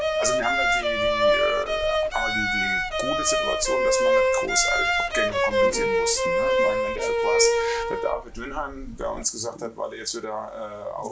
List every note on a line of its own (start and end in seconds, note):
0.00 0.42 D#5
0.42 0.82 F5
0.82 1.65 D5
1.66 2.07 D#5
2.11 2.91 F#5
2.91 3.63 D#5
3.64 4.47 C5
4.47 5.10 F5
5.10 5.31 D#5
5.32 5.51 C#5
5.51 5.72 C5
5.73 6.14 A#4
6.15 6.97 C5
6.97 8.22 A#4